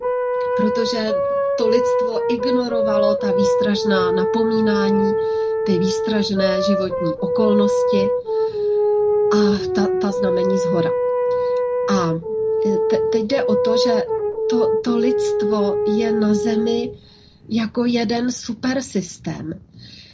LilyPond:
\new Staff \with { instrumentName = "horn" } { \time 4/4 \tempo 4 = 113 b'2 cis''4 b'4 | ais'8 b'8 cis''4 b'4 a'4~ | a'1 | d''4 c''8 b'2 a'8 |
gis'2 fis'4 b'4~ | b'2. a'4~ | a'4 b'4. a'16 gis'16 a'4 | gis'1 | }